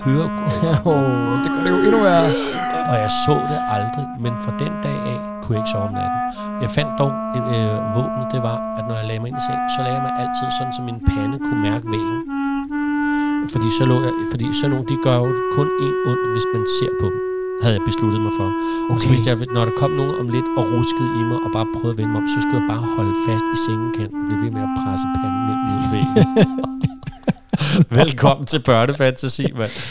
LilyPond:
\new Staff \with { instrumentName = "clarinet" } { \time 4/4 \tempo 4 = 71 gis4 cis'2 b4~ | b4 gis4. a8 b8 gis8 | a2. b4~ | b4 cis'8 d'8 e'8 cis'8 d'4 |
e'4 d'8 e'8 fis'2~ | fis'4 e'2 fis'4 | e'2 d'4 e'4~ | e'8 d'8 c'2. | }